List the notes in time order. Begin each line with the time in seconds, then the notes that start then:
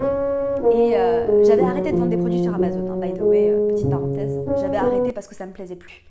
0.00 C#4
0.62 A#3
1.26 G#3
1.59 F#3
1.91 F3
2.57 F#3
3.19 G#3
3.83 C#3
4.46 C#4
4.80 B3